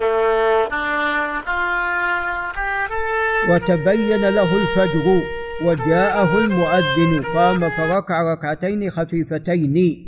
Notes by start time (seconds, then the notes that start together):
0.00 A3
0.70 D4
1.45 F4
2.55 G4
2.89 A4
3.60 A#4
5.78 A4
6.13 A#4
6.49 C5
7.23 A#4
7.59 G#4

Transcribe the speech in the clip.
وتبين له الفجر وجاءه المؤذن قام فركع ركعتين خفيفتين